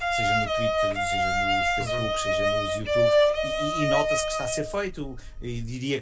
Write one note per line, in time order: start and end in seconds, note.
0.00 0.46 F5
0.46 0.94 D#5
0.95 1.86 F5
1.86 2.81 D#5
2.86 3.33 D5
3.33 4.76 D#5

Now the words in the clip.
seja no Twitter, seja nos Facebook, uhum. seja nos YouTubes, e, e, e nota-se que está a ser feito, e diria